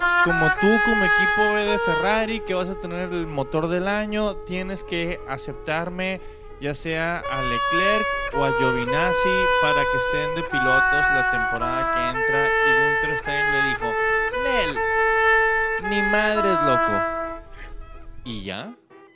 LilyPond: \new Staff \with { instrumentName = "oboe" } { \time 4/4 \tempo 4 = 110 f'8 fis'8 gis'2 ais'4 | gis'1~ | gis'1~ | gis'4~ gis'16 cis''2 ais'8.~ |
ais'16 b'2. fis'8.~ | fis'4~ fis'16 e'4 a'4.~ a'16~ | a'16 gis'4 a'4 b'8. a'4~ | a'4 gis'4 e'2 | }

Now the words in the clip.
Como tú, como equipo B de Ferrari, que vas a tener el motor del año, tienes que aceptarme, ya sea a Leclerc o a Giovinazzi, para que estén de pilotos la temporada que entra. Y Gunther Steiner le dijo: Nel, ni madres, loco. Y ya.